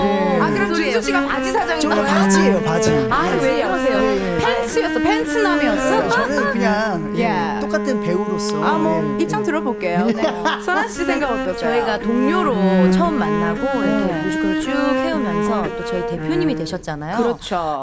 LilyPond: \new Staff \with { instrumentName = "cello" } { \time 4/4 \tempo 4 = 115 gis2 cis'8 c'8 ais8 gis8 | g4 a4 ais4 c'4 | ais4 dis'4 d'4 c'8 ais8 | gis8 g8 gis2.~ |
gis1~ | gis4 cis'8 c'8 ais4 gis4 | fis4 gis4 cis'4 dis'4 | c'4 gis4 ais4 dis4 | }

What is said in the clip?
예. 아 그럼 무슨 소리예요? 준수 씨가 바지 사장인 저는 거예요? 바지예요, 바지. 아, 예. 왜 그러세요? 예, 예. 팬츠였어 팬츠남이었어. 예, 저는 그냥 예, 예. 똑같은 배우로서 아뭐 예, 입장 예. 들어볼게요. 네. 선아 씨 생각 어떠세요? 저희가 동료로 처음 만나고 이렇게 네. 뮤지컬을 쭉 해오면서 또 저희 대표님이 되셨잖아요. 그렇죠.